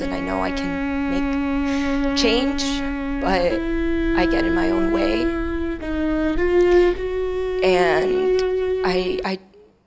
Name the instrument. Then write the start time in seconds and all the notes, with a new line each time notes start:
viola
0.00 C#4
3.49 E4
5.81 D#4
6.37 F4
6.96 F#4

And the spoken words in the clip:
and i know i can make change but i get in my own way and i i